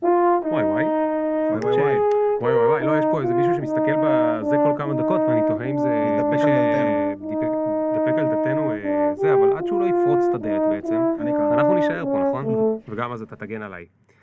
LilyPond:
\new Staff \with { instrumentName = "horn" } { \time 4/4 \tempo 4 = 150 f'4 dis'2. | gis'2 ais'4 dis'4 | f'4 dis'2 d'4 | dis'2 d'2~ |
d'2 dis'2~ | dis'2 d'4 g'4 | f'2 dis'4 e'4 | d'2 cis'4 a4 | }